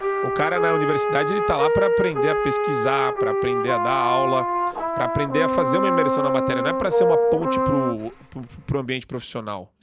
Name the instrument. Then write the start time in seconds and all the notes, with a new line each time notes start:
trombone
0.00 G4
0.54 G#4
1.58 A#4
2.15 G#4
3.15 G4
3.67 F4
4.79 E4
5.29 C4
6.88 A#3
7.43 C4